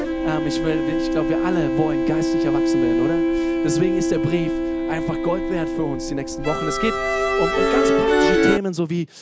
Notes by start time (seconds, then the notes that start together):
0.00 C4 E4 C5 G5
6.44 G4 E5
7.52 C#4 A4
8.07 D4 F#4 F#5
8.33 C#4 E4